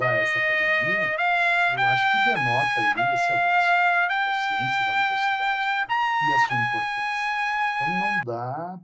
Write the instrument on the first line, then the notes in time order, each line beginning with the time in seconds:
trumpet
0.01 D#5
1.17 F5
1.77 G5
2.35 G#5
2.96 F5
4.09 G5
5.88 A#5
6.49 G#5